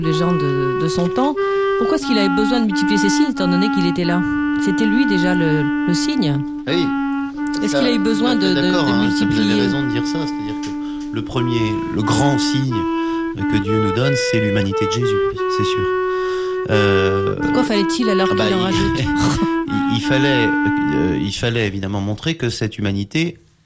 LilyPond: \new Staff \with { instrumentName = "clarinet" } { \time 4/4 \tempo 4 = 90 fis'2 g'4 cis'4 | d'4 cis'4 d'2~ | d'2 cis'4 d'4~ | d'1~ |
d'4 e'4 d'4 e'4 | d'8 a'8 b'4 a'8 g'8 fis'4~ | fis'4 g'4 d'8 e'8 fis'4 | e'8 d'8 e'8 cis'8 d'2 | }